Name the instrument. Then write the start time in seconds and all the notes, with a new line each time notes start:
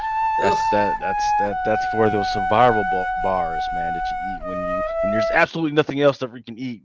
flute
0.00 A5
0.99 G#5
1.49 F#5
4.40 D#5
4.87 E5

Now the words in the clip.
That's that. That's that. That's for those survival bars, man. That you eat when you when there's absolutely nothing else that we can eat.